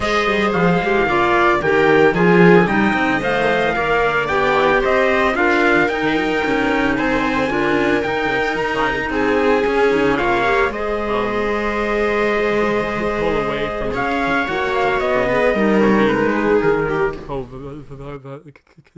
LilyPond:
<<
  \new Staff \with { instrumentName = "trumpet" } { \time 4/4 \tempo 4 = 112 dis''4 f''2 g''4 | gis''4 g''4 f''2 | g''4 dis''4 f''4 g''4~ | g''4 gis''2 g''4 |
ais''4 gis''2 f''4 | dis''1~ | dis''2 f''4 fis''8 f''8 | dis''4. cis''8 b'4 ais'4 | }
  \new Staff \with { instrumentName = "viola" } { \time 4/4 c''2 d''4 ais'4 | gis'4 dis''2 d''4~ | d''4 c''4 ais'2~ | ais'4 c''4 ais'2~ |
ais'4 gis'2 cis''4 | c''1~ | c''2 cis''2~ | cis''8 b'8 ais'4. gis'4 g'8 | }
  \new Staff \with { instrumentName = "clarinet" } { \time 4/4 gis'4. g'8 f'4 g'4 | f'4 dis'4 c''4 ais'4 | g'2 f'4 dis'4~ | dis'2 f'4 dis'4~ |
dis'2 cis'8 dis'8 f'8 g'8 | gis'1~ | gis'2. fis'4~ | fis'8 gis'8 dis'2. | }
  \new Staff \with { instrumentName = "cello" } { \time 4/4 gis8 g8 f8 gis8 ais4 dis4 | f4 g8 c'8 a4 ais4 | b4 c'4 d'4 dis'4 | cis'4 c'4 d'4 dis'4~ |
dis'4 c'4 cis'4 ais4 | gis1~ | gis2 cis'4 ais4 | b4 g4 gis4 dis4 | }
>>